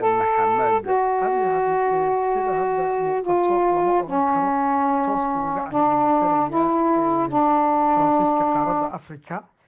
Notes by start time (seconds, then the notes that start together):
0.00 A4
0.82 F#4
3.22 F4
4.05 C#4
5.68 D4
6.49 E4
7.28 D4